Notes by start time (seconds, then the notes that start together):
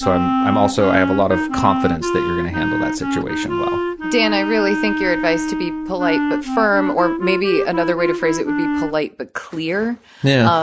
0.00 C4
0.75 C#4
1.27 D#4
1.49 C4
1.99 F4
2.50 D#4
2.98 C#4
3.25 D#4
3.47 F4
3.97 D#4
5.95 D4
6.43 C4
6.71 D4
6.94 E4
7.18 F4
7.42 G4
7.69 E4
7.94 F4
8.18 E4
8.42 D4